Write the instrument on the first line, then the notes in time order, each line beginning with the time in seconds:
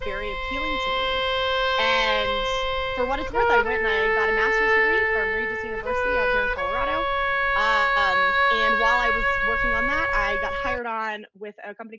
oboe
0.00 C5
3.33 A#4
3.64 A4
5.85 B4
6.57 C#5